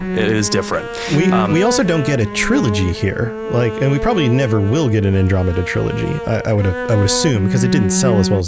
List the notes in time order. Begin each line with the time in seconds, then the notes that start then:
0.00 F#3
0.37 G#3
0.75 A#3
1.11 F#3
1.45 B3
1.83 A3
2.21 G#3
2.94 A3
5.12 A#3
6.59 B3
7.32 F#3